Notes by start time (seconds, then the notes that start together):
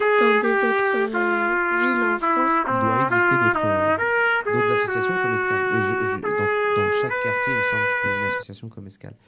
0.00 G#4
0.43 G4
1.13 F4
2.21 E4
2.66 C4
3.10 F4
3.54 D#4
3.98 A#4
4.45 G#4
4.87 F#4
6.23 G#4
7.09 B4